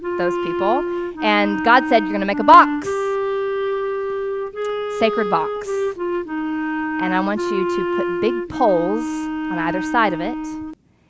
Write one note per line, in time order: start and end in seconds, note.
0.00 1.13 F4
1.13 2.26 D#4
2.28 2.83 D4
2.83 4.52 G4
4.52 5.64 G#4
5.64 5.93 G4
5.95 6.24 F4
6.24 7.33 D#4
7.33 8.46 F4
8.47 10.73 D#4